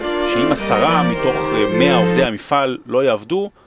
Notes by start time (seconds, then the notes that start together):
0.00 A#3 D4 F4 D5
0.32 A3 C4
0.56 G3 A#3 A#4 D#5
0.86 F3 D5
1.12 D#3 G4 C5
1.69 F3 F4 A4
2.00 D#4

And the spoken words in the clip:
שאם עשרה מתוך אה, מאה עובדי המפעל לא יעבדו,